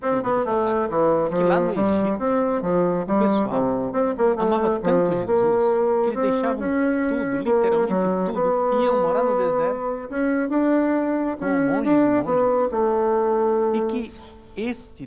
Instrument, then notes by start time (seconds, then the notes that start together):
bassoon
0.02 C4
0.23 B3
0.45 A3
0.89 E3
1.30 F3
1.75 G3
2.18 C4
2.62 F3
3.07 G3
3.48 C3
3.92 C4
4.17 A#3
4.35 A3
4.82 F3
5.26 A#3
6.14 C4
6.58 C#4
7.44 A#3
7.88 F#3
8.34 B3
10.09 C#4
10.49 D4
11.40 C#4
11.83 D4
12.24 B3
12.71 A3